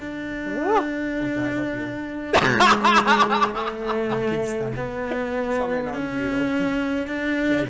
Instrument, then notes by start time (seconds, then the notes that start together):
cello
0.00 D4
2.38 G#3
3.54 A3
4.75 B3
5.93 C#4
7.07 D4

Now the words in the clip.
Åh! Og der var Bjørn. Bakkenstein. Samme. En annen weirdo. Jeg